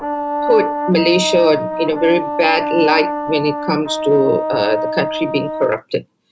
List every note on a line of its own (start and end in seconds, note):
0.00 0.94 D4
0.94 1.91 D#4
1.94 3.84 D4
3.84 5.78 D#4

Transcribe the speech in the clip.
put Malaysia in a very bad light when it comes to uh, the country being corrupted.